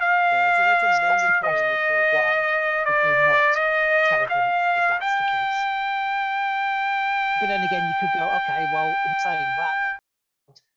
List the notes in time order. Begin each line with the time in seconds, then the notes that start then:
0.00 F5
1.42 D#5
2.85 D5
3.55 D#5
4.29 F5
5.01 G5